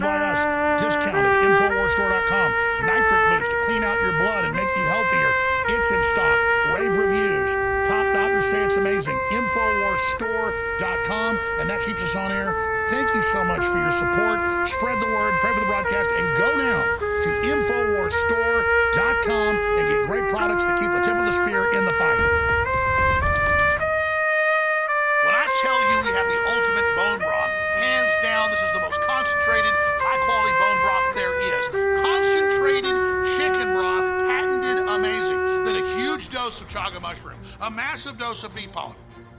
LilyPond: \new Staff \with { instrumentName = "trumpet" } { \time 4/4 \tempo 4 = 53 d'4 g'8 ais'4 a'8 ais'4 | c''4 ais'4 g'2 | c''4 ais'2 a'4 | f'4 c''4 ais'4 gis'4 |
ais'4 gis'8. g'16 f'4 ais'4 | c''8 d''8 dis''4 d''8 c''8 ais'4 | dis''4. d''4 c''4 b'8 | g'4 fis'2. | }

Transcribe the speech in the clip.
by us. Discounted. Infowarstore.com. Nitric Boost to clean out your blood and make you healthier. It's in stock. Rave reviews. Top doctors say it's amazing. Infowarstore.com. And that keeps us on air. Thank you so much for your support. Spread the word, pray for the broadcast, and go now to Infowarstore.com and get great products to keep the tip of the spear in the fight. When I tell you we have the ultimate bone broth, hands down, this is the most concentrated, high quality bone broth there is. Concentrated chicken broth, patented amazing. Then a huge dose of chaga mushroom, a massive dose of bee pollen,